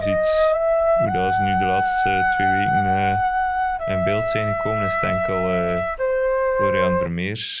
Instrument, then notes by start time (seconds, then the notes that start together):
flute
0.00 D#5
0.53 E5
1.07 F#5
3.79 E5
5.98 C5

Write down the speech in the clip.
ziet hoe dat ze nu de laatste twee weken eh, in beeld zijn gekomen, is het enkel eh, Florian Vermeers.